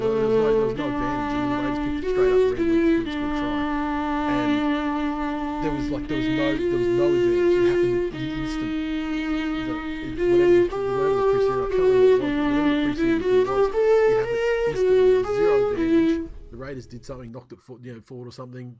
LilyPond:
\new Staff \with { instrumentName = "viola" } { \time 4/4 \tempo 4 = 118 a4. d'2~ d'8 | fis'4 e'4 d'2~ | d'1 | dis'4 f'2. |
dis'1 | f'4 g'2 fis'4 | d'4. e'8 fis'8 g'8 a'4 | ais'4 fis'4 gis'4 e'4 | }